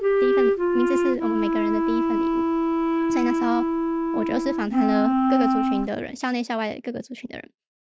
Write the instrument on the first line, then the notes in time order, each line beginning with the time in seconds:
clarinet
0.00 G4
0.57 F4
1.17 E4
4.68 C4